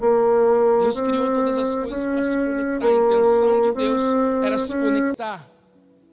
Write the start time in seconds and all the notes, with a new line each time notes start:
0.00 A#3
0.93 C4
1.89 C#4
2.81 A#3
3.74 C4
4.68 C#4